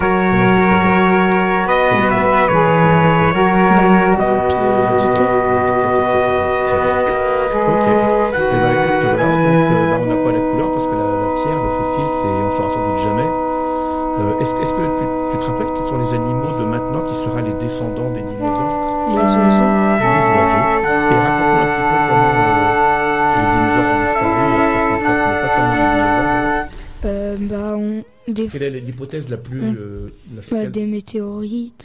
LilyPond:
<<
  \new Staff \with { instrumentName = "trumpet" } { \time 4/4 \tempo 4 = 72 cis''2 dis''8 e''8 cis''4~ | cis''4 dis''2.~ | dis''2 fis''4 gis''4 | fis''1~ |
fis''1~ | fis''2. e''4~ | e''4 fis''2.~ | fis''4 e''4 fis''2 | }
  \new Staff \with { instrumentName = "flute" } { \time 4/4 ais'2 b'2 | ais'4 b'2.~ | b'1~ | b'1~ |
b'1~ | b'1 | a'1~ | a'1 | }
  \new Staff \with { instrumentName = "saxophone" } { \time 4/4 fis'2. gis'4 | fis'1~ | fis'4 gis'4 fis'4 e'4 | dis'1~ |
dis'1~ | dis'2 d'2 | cis'4 d'2.~ | d'4 e'4 d'2 | }
  \new Staff \with { instrumentName = "cello" } { \time 4/4 fis2 b4 e4 | fis4 b,2. | b8 ais8 gis4 dis4 e4 | b1~ |
b1~ | b2. g4 | a4 d2. | d'4 cis'4 d'2 | }
>>